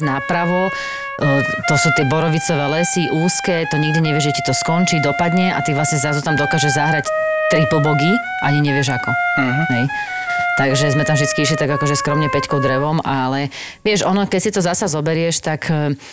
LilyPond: \new Staff \with { instrumentName = "trumpet" } { \time 4/4 \tempo 4 = 149 cis''2. dis''4 | f''4 g''2.~ | g''4 gis''4 f''2~ | f''2.~ f''8 g''8~ |
g''4. dis''2 f''8~ | f''8 fis''4 gis''8 fis''8 f''4 fis''8~ | fis''8 gis''8 fis''8 f''4 dis''4.~ | dis''4 cis''4 c''4 cis''4 | }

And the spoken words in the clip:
napravo, e, to sú tie borovicové lesy, úzke, to nikdy nevieš, že ti to skončí, dopadne a ty vlastne zrazu tam dokáže zahrať triple bogy, ani nevieš ako. Uh-huh. Hej. Takže sme tam vždy išli tak akože skromne peťkou drevom, ale vieš, ono, keď si to zasa zoberieš, tak e,